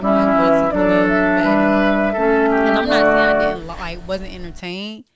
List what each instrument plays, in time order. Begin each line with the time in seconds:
0.00 bassoon G3, clarinet C#4, oboe E4, flute E5
0.34 bassoon E3
0.70 bassoon F#3, clarinet D4, oboe A4, flute D5
1.07 flute E5
1.43 bassoon G3, oboe B4
2.13 bassoon A3, clarinet C#4, oboe A4
2.51 oboe G4
2.84 bassoon D3, clarinet A3, oboe F#4, flute D5